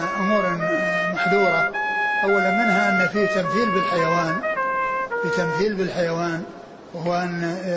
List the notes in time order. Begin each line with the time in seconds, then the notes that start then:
0.00 C#5
0.58 D#5
1.15 F5
1.72 G#5
2.27 F5
3.14 D#5
3.43 C#5
3.97 C5
4.26 C#5
4.42 D#5
4.55 C5
5.10 A#4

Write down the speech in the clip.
أمور آه، محذورة. أولا منها أن فيه تمثيل بالحيوان في تمثيل بالحيوان وهو أن